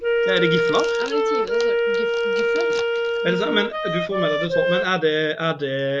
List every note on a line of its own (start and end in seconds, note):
0.00 1.09 A#4
1.09 1.47 A4
1.47 3.71 A#4
3.71 4.08 D#5
4.10 4.47 D5
4.49 4.84 C5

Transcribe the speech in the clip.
Ja, er det gifler? Ja, men i timen så står det gif, gifler. Er det, sant? men du får med deg det, så- men er det, er det,